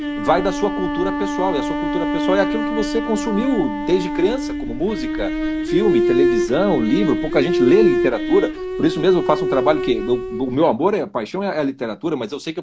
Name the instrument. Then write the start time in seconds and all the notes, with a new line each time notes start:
viola
0.00 D4
4.89 D#4
5.67 F4
6.49 D#4
7.30 F4
8.13 D#4
8.55 F#4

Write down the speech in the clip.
vai da sua cultura pessoal. E a sua cultura pessoal é aquilo que você consumiu desde criança, como música, filme, televisão, livro. Pouca gente lê literatura. Por isso mesmo eu faço um trabalho que. Eu, o meu amor, é a paixão é a literatura, mas eu sei que eu